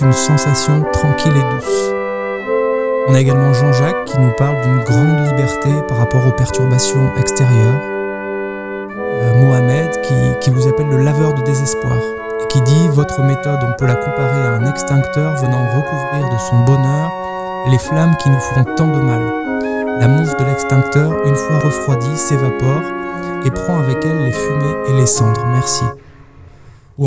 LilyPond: <<
  \new Staff \with { instrumentName = "trumpet" } { \time 4/4 \tempo 4 = 74 c''4 d''4 e''2 | d''4 e''4 fis''8 e''8 d''4 | b'2. d''4~ | d''4 cis''2. |
fis''4 f''4 fis''4 gis''4 | ais''2 gis''4 fis''4~ | fis''16 gis''16 fis''8 f''4 dis''4 cis''4~ | cis''4 dis''2 cis''4 | }
  \new Staff \with { instrumentName = "horn" } { \time 4/4 g'4. a'8 b'4 c''4 | b'4 a'2. | g'2. e'4~ | e'2. a'4 |
cis''4 b'4 cis''2~ | cis''2~ cis''8 b'8 ais'4 | gis'2~ gis'8 fis'8 f'4~ | f'4 ais'4 gis'2 | }
  \new Staff \with { instrumentName = "trombone" } { \time 4/4 e'4 d'4 g'4 c'4 | fis'4 e'4 d'2~ | d'2. b4~ | b4 a2 e'4 |
fis'4 gis'4 cis'8 fis'4 f'8 | fis'2 f'4 fis'4 | dis'4 cis'4 c'4 cis'4~ | cis'2 c'4 f'4 | }
  \new Staff \with { instrumentName = "tuba" } { \time 4/4 c'4 b4 g4 a4 | b4 cis'4 d'4 fis4 | g2. gis4~ | gis4 a2~ a8 gis8 |
fis4 gis4 fis4 cis4 | fis2 cis'4 dis'4 | c'4 cis'4 gis4 ais8 gis8 | fis8 f8 fis8 dis8 gis4 cis4 | }
>>